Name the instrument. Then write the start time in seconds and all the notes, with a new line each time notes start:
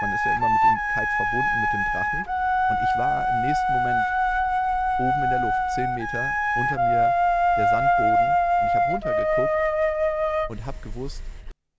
flute
0.00 G#5
0.40 A5
0.75 G#5
2.26 F#5
5.99 G#5
6.75 F5
9.01 D#5